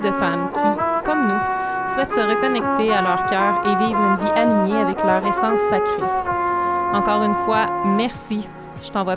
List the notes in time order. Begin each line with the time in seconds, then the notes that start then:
0.00 C#4
0.54 D4
0.77 E4
1.04 F#4
2.10 G#4
2.59 C#4
2.87 F#4
3.38 F4
3.64 F#4
3.92 F4
4.19 D#4
4.69 C#4
4.96 D#4
5.23 F4
5.36 F#4
5.48 G#4
6.00 F#4
6.25 F4